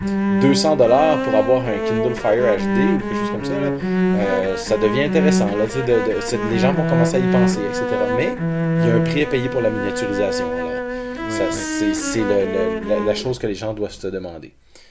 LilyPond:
\new Staff \with { instrumentName = "cello" } { \time 4/4 \tempo 4 = 145 g2 c'2 | a4~ a16 ais8 gis8 g4 gis8.~ | gis16 cis4 fis4 b8 ais8 gis8.~ | gis16 fis4 gis8 ais8 b8 ais8 gis8 fis16~ |
fis16 e4 fis4 b4.~ b16~ | b16 e2 b4.~ b16~ | b2. e'4 | dis'4 cis'8 b8 a4 gis4 | }